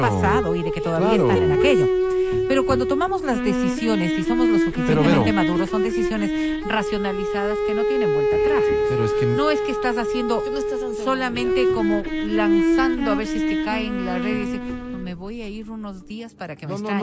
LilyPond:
\new Staff \with { instrumentName = "viola" } { \time 4/4 \tempo 4 = 127 gis'2 fis'2~ | fis'2. b4 | dis'4 e'4 b8 cis'8 dis'8. e'16 | fis'8 f'8 dis'4 gis'2~ |
gis'1~ | gis'1 | fis'4 e'8 dis'8 e'4. cis'8 | dis'4 b2. | }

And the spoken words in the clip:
lo han pasado y de que todavía Claro. están en aquello. Pero cuando tomamos las decisiones y somos lo suficientemente maduros, son decisiones racionalizadas que no tienen vuelta atrás. pues. Pero es que No es que estás haciendo no estás solamente como lanzando a ver si es que cae en la red y decir, no me voy a ir unos días para que me No, no, extrañe.